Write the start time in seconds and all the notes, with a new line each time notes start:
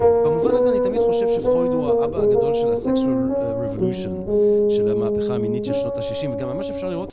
0.00 A#3
0.47 B3
0.94 A#3
1.44 B3
1.86 A#3
2.15 G#3
2.34 A#3
2.84 C4
3.28 C#4
3.79 F#3
4.26 G#3
5.65 C#4